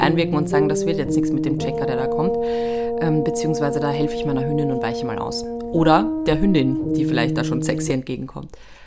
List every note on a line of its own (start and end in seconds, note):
0.00 0.50 F3
0.50 1.02 G3
1.04 1.57 D#3
1.59 5.76 A#3
5.76 6.81 D#4
6.82 7.87 D#3